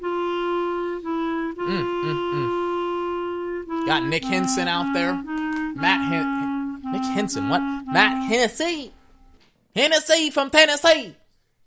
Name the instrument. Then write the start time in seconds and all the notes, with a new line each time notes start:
clarinet
0.00 F4
1.01 E4
1.56 F4
3.65 E4
4.18 C4
4.71 C#4
5.23 D#4
5.73 C#4
6.81 C4
7.29 C#4
7.83 C4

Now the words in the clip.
Mm, mm, mm. Got Nick Henson out there. Matt Nick Henson, what? Matt Hennessy. Hennessy from Tennessee.